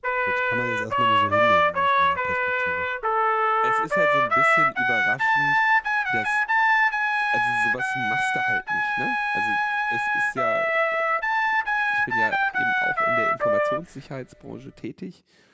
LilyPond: \new Staff \with { instrumentName = "trumpet" } { \time 4/4 \tempo 4 = 139 b'2 cis''4 d''4 | cis''4 b'2 a'4~ | a'4 d''4 e''4 fis''4 | a''4. gis''8 fis''8 gis''8 a''4 |
gis''2 fis''2 | gis''1 | e''2 a''4 gis''4 | a''8 g''8 fis''4 e''4 d''4 | }